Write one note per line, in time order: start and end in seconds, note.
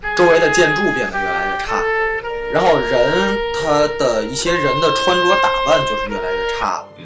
0.03 1.12 G#4
1.12 1.67 G4
1.67 2.22 A4
2.22 4.44 A#4
4.45 6.09 C5
6.09 6.65 A#4